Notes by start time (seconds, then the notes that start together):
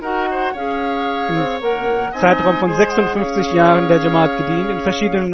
0.00 D#4 F#4 A#4 F#5
0.30 C5
0.52 C#4 G#4 C#5 F5
1.35 C4
1.60 A#3 A#4 F#5
2.12 C4 D#4 D#5 G#5
2.63 G#3 G#4 C5
2.89 F#5
3.16 C#4 C#5 F5